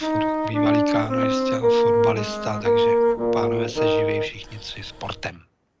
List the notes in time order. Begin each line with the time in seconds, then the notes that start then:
0.00 D#4
0.52 D4
1.08 C4
1.61 A#3
2.14 G#3
2.63 A#3
3.16 A#2
3.74 D#3